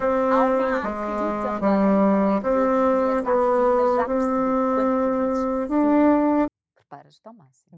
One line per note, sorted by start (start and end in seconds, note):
0.00 0.80 C4
0.83 1.60 G#3
1.60 2.41 G3
2.42 3.23 C4
3.24 4.05 B3
4.06 5.68 C4
5.68 6.48 D4